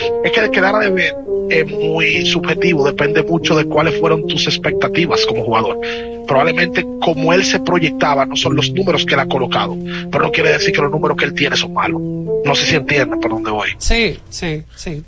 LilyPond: \new Staff \with { instrumentName = "tuba" } { \time 4/4 \tempo 4 = 142 ais4 c'4 cis'4 g4 | gis4 f4 g4 gis4 | dis4 gis4 f4 g4 | a4 ais2 b4~ |
b4 c'2. | c4 f2. | ais8 a8 g4 f2 | e4 a8 b8 c'8 d'8 e'4 | }